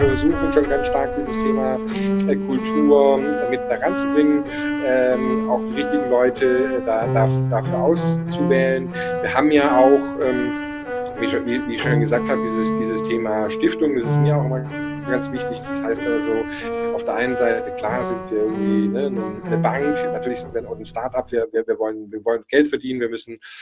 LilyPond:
\new Staff \with { instrumentName = "double bass" } { \time 4/4 \tempo 4 = 94 d'8 cis'8 b4 a4 g4 | a4 b4 cis'4 d'4 | a4 b4 c'4 c4 | f8 e8 f4 b4 cis'4 |
d'4 b8 cis'8 d'8 d8 a4~ | a2 d4 d'8 cis'8 | b8 cis'8 d'4 ais4 b4 | fis4 g4 fis8 e8 b4 | }